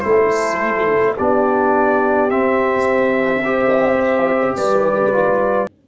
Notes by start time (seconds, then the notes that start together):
0.00 A3 E4 A4 C5
1.16 B3 D4 G4 D5
2.29 C4 E5
3.44 G4 C5
4.55 G3 B4 D5
5.12 F4